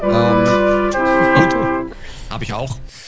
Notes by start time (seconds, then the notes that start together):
0.00 G3 F4 B4 D5
0.24 E4
0.47 F4
0.92 C3 E4 G4 C5